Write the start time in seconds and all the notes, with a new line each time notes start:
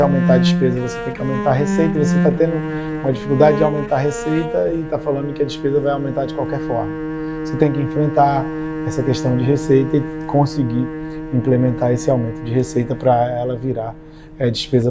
0.00 F3
0.77 A#3
1.17 G#3
1.56 G3
1.95 F3
2.34 D#3
3.12 G#3
3.89 A#3
4.68 D#3